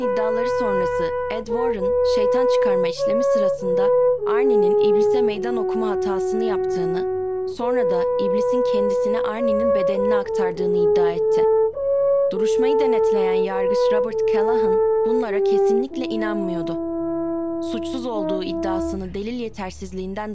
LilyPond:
\new Staff \with { instrumentName = "horn" } { \time 4/4 \tempo 4 = 101 b'2~ b'8 ais'8 b'4~ | b'4 cis''4 b'4 gis'4~ | gis'4 fis'2.~ | fis'8. b'2. cis''16~ |
cis''8. b'8 a'8 gis'4 a'4 cis''16~ | cis''8. a'2 b'4 a'16~ | a'4.~ a'16 g'4 e'4~ e'16~ | e'2~ e'8 dis'8 e'4 | }